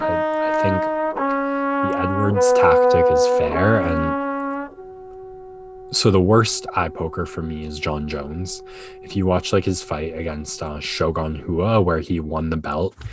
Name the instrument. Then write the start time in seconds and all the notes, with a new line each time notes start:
trombone
0.00 D#4
1.17 C#4
2.33 B3
3.52 C#4
4.70 F#4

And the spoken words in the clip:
I I think the Edwards tactic is fair. And so the worst eye poker for me is Jon Jones. If you watch like his fight against uh, Shogun Rua, where he won the belt,